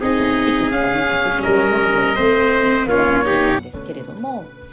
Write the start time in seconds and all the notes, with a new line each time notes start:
0.00 C4 D#4 G#4 D#5
0.70 C#4 F5
1.42 G3 A#4 D#5
2.15 A3 C4 C5
2.85 A#3 C#4 F4 C#5
3.24 D#4 G4